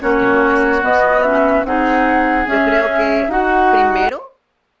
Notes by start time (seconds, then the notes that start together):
0.00 A#3 C#4 F#4 C#5
0.81 B3 D#5
1.23 C#4 E5
1.64 C4 D#4 G#4 F#5
2.46 C#4 E5
3.27 D#4 F#4 F#5